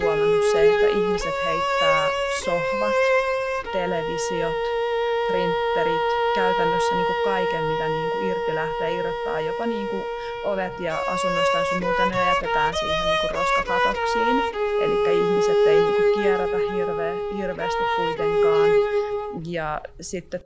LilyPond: \new Staff \with { instrumentName = "violin" } { \time 4/4 \tempo 4 = 99 gis'2 cis''2 | c''2 ais'2~ | ais'1~ | ais'1~ |
ais'2 cis''4. b'8 | cis''8 ais'8 dis''4 cis''8 b'8 ais'4 | gis'1~ | gis'4 ais'4 gis'2 | }